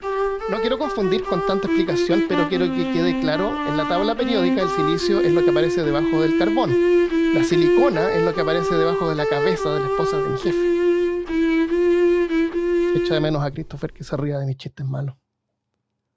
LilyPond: \new Staff \with { instrumentName = "viola" } { \time 4/4 \tempo 4 = 144 g'4 a'4 g'8 fis'8 g'4 | e'8 f'8 e'8 d'8 c'2 | d'2 c'4 g'4 | f'2 e'2 |
f'4 e'4 f'4 a'4 | g'2 a'4 g'4~ | g'4 f'2 e'4 | f'4. e'8 f'2 | }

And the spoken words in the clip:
No quiero confundir con tanta explicación, pero quiero que quede claro, en la tabla periódica el silicio es lo que aparece debajo del carbón. La silicona es lo que aparece debajo de la cabeza de la esposa de mi jefe. Echo de menos a Christopher que se ría de mis chistes malos.